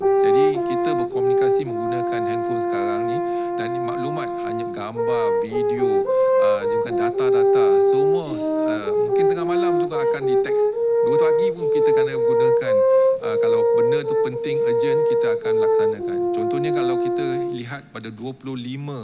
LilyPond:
\new Staff \with { instrumentName = "horn" } { \time 4/4 \tempo 4 = 109 g'4 f'4 g'4 f'4~ | f'1~ | f'4 ais'4 gis'8 g'8 c''4 | ais'8 f'8 g'2 dis'4 |
gis'8 g'8 f'4 ais'8 g'8 gis'8 ais'8~ | ais'4 a'4 ais'4 c''4 | ais'4. a'8 ais'2 | a'4 f'2. | }